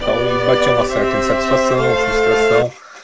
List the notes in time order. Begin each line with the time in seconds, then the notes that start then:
0.00 B3 G4 D5
0.88 C4 C5 E5
1.76 A3 A4 F5